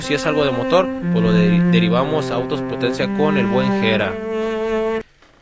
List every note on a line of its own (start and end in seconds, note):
0.02 1.01 C4
1.01 2.00 F3
2.00 2.99 C3
2.99 3.99 G3
4.03 5.01 A3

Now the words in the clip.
Si es algo de motor, pues lo derivamos a Autos Potencia con el buen Jera.